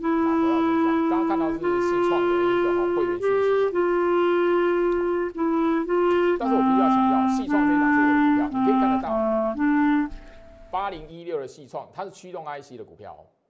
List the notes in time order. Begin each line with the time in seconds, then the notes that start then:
0.00 E4
1.60 F4
3.19 G4
3.71 F4
5.34 E4
5.85 F4
6.39 C4
7.45 D4
8.49 C4
9.03 A3
9.55 D4